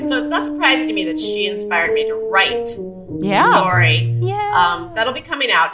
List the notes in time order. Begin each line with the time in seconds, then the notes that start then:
0.00 D4
0.60 D#4
1.21 G#3
1.84 A3
2.48 A#3
2.76 F#3
3.10 D#3
3.38 F3
3.71 A#2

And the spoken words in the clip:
So it's not surprising to me that she inspired me to write Yeah. story. Yeah. Um, that'll be coming out.